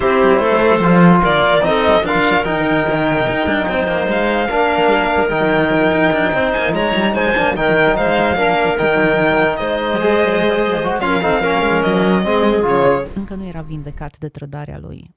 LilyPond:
<<
  \new Staff \with { instrumentName = "violin" } { \time 4/4 \tempo 4 = 147 c''2. d''4 | dis''4 f''4 g''2~ | g''2 f''2~ | f''4 g''2. |
gis''8 ais''4 gis''4 g''4 f''8~ | f''4. g''2 dis''8~ | dis''2. f''4~ | f''4 dis''2 cis''4 | }
  \new Staff \with { instrumentName = "clarinet" } { \time 4/4 g'4 a'2 ais'4 | a'4 ais'2.~ | ais'4 c''2 ais'4~ | ais'2.~ ais'8 c''8~ |
c''8 cis''4 c''4 ais'4 c''8~ | c''8 ais'2. c''8~ | c''2. ais'8 a'8 | ais'2 gis'2 | }
  \new Staff \with { instrumentName = "trombone" } { \time 4/4 e'2 f'2 | dis'4 f'4 dis'2~ | dis'2. d'4~ | d'4 dis'2.~ |
dis'2 d'8 dis'4.~ | dis'8 d'4 dis'2~ dis'8~ | dis'8 gis'2 fis'8 f'8 dis'8 | cis'2 c'4 f'4 | }
  \new Staff \with { instrumentName = "cello" } { \time 4/4 c'4 a4 f4 ais4 | c'4 d'4 dis'4 dis4 | dis'8 d'8 c'8 ais8 gis4 ais4~ | ais4 dis4. dis'8 d'8 c'8 |
ais8 gis8 g8 gis8 ais8 dis4 gis8~ | gis8 ais4 dis2 gis8~ | gis2. cis'8 c'8 | ais8 gis8 fis4 gis4 cis4 | }
>>